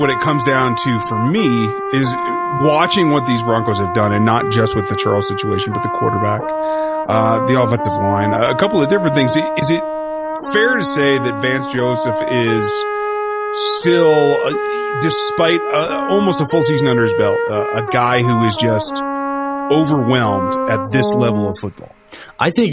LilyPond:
\new Staff \with { instrumentName = "trombone" } { \time 4/4 \tempo 4 = 89 f'2 g'4 f'4~ | f'2~ f'8 g'4.~ | g'8 f'4 dis'4 c'4 d'8~ | d'8 dis'2. cis'8~ |
cis'4. dis'4 gis'4.~ | gis'8 ais'4 gis'2 cis'8~ | cis'8 ais'4. gis'8 fis'8 f'8 dis'8 | cis'2 c'4 gis4 | }